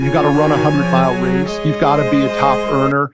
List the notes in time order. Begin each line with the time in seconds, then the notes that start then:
0.00 C#3 F4 C#5 G#5
0.33 D#3 F#4
0.72 F3 G#4
1.09 F#3
1.45 G#3 D#5
1.85 C5